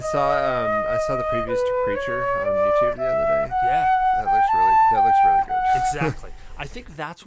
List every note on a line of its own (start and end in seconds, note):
0.00 1.47 D#5
1.47 1.95 B4
1.95 2.44 C#5
2.44 2.93 D5
2.97 3.47 E5
3.48 4.23 F#5
4.25 4.47 G5
4.47 4.95 A5
4.95 5.45 G5
5.47 5.97 F#5